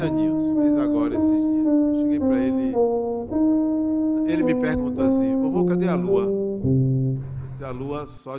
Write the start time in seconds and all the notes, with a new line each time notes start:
0.00 D#4
0.55 D4
1.13 D#4
1.64 D4
2.20 C4
2.72 A#3
3.31 D#4
4.40 B3
4.97 C4
5.51 F3
6.06 G3
6.63 C3